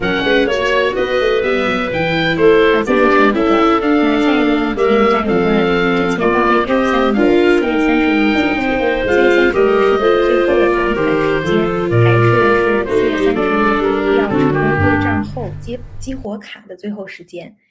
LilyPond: <<
  \new Staff \with { instrumentName = "oboe" } { \time 4/4 \tempo 4 = 126 fis''4 cis''4 dis''4 e''4 | g''4 c''4 d''4 e''4 | f''2 e''4 f''4~ | f''4 d''4 dis''4 f''4 |
g''2. f''4 | dis''2 d''4 c''4~ | c''4 d''2 c''4 | d''4 ais'4 a'8 g'4. | }
  \new Staff \with { instrumentName = "clarinet" } { \time 4/4 ais'8 b'8 cis''4 b'2~ | b'4 a'4 g'4 a'4~ | a'2 ais'4 a'4~ | a'4 f'4 c''4 ais'4~ |
ais'2 c''2 | ais'4 c''4. ais'4. | a'4 ais'2 fis'8 g'8 | a'4. g'8 fis'4 d'4 | }
  \new Staff \with { instrumentName = "viola" } { \time 4/4 cis'4 fis'2 b4 | e'2 d'4 e'4 | d'2 ais4 c'4~ | c'4 ais4 g'4 f'4 |
dis'2. f'4 | g'4 f'2 g'4 | f'2. dis'4 | d'2 c'8 ais4. | }
  \new Staff \with { instrumentName = "tuba" } { \time 4/4 fis8 gis8 ais4 b8 a8 g8 fis8 | e4 a4 b4 cis'4 | d'2 g4 f4~ | f4 ais4 c'4 d'4 |
dis'4. d'8 c'8 ais8 gis4 | g4 a4 ais4 dis4 | f4 ais,4 ais4 a8 g8 | fis4 g4 d4 g,4 | }
>>